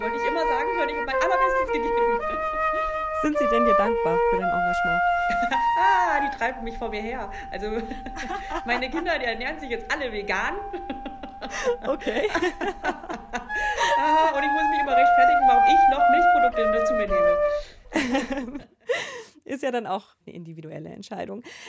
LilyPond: \new Staff \with { instrumentName = "flute" } { \time 4/4 \tempo 4 = 109 ais'2 c''4 ais'4 | dis''2 d''4 ais'4 | f''2 ais''4 gis''8 g''8~ | g''1~ |
g''1~ | g''1~ | g''8 gis''8 ais''4 gis''4 f''4 | g''4 f''4 dis''4 d''4 | }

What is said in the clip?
wollte ich immer sagen können, ich habe mein allerbestes gegeben. Sind sie denn dir dankbar für dein Engagement? ah, die treiben mich vor mir her. Also meine Kinder, die ernähren sich jetzt alle vegan. Okay. und ich muss mich immer rechtfertigen, warum ich noch Milchprodukte dazu mir nehme. Ist ja dann auch eine individuelle Entscheidung.